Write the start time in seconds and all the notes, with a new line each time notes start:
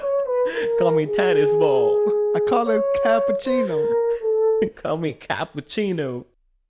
0.00 C#5
0.26 B4
0.54 A#4
1.05 G#4
2.62 C#5
3.44 C5
3.68 A#4
4.20 A4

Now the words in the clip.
קומי טניס בול, I call it cappuccino. קומי קפוצ'ינו.